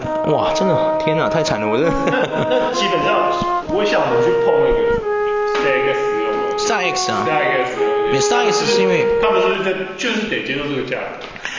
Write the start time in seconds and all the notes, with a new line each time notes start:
0.00 D#4
1.81 C#4
2.27 D#4
2.72 F4
3.64 D#4
4.10 A#4
5.01 G#4
6.82 F#4
7.76 G#4
8.65 A#4